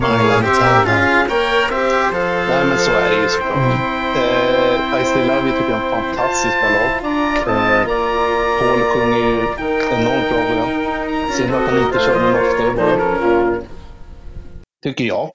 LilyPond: <<
  \new Staff \with { instrumentName = "oboe" } { \time 4/4 \tempo 4 = 141 f''4 e''4 f''4 g''4 | e''4 f''2. | g''1~ | g''2~ g''8 a''4.~ |
a''8 ais''4 a''4 ais''4.~ | ais''2~ ais''8 g''4.~ | g''2 ais''4 dis''4 | f''8 dis''8 cis''4 c''8 ais'4. | }
  \new Staff \with { instrumentName = "flute" } { \time 4/4 cis''4 c''8 ais'8 gis'4 cis''4 | c''1~ | c''1~ | c''1~ |
c''8 d''4 dis''4 d''4.~ | d''2~ d''8 ais'4.~ | ais'2. a'8 ais'8 | c''4. ais'8 a'4 f'4 | }
  \new Staff \with { instrumentName = "cello" } { \time 4/4 ais'8 gis'8 g'4 f'4 ais'4 | g'4 a'2. | e'1~ | e'2~ e'8 f'4.~ |
f'1~ | f'2~ f'8 dis'4.~ | dis'2~ dis'8 f'8 fis'4 | f'2 dis'8 cis'4. | }
  \new Staff \with { instrumentName = "bassoon" } { \time 4/4 ais4 c'4 cis'4 ais4 | c'4 f2. | c'1~ | c'2~ c'8 f'4 e'8~ |
e'8 d'4 c'4 ais4.~ | ais2~ ais8 dis4.~ | dis4. dis'4 cis'8 c'8 ais8 | a8 f8 ais4 f4 ais,4 | }
>>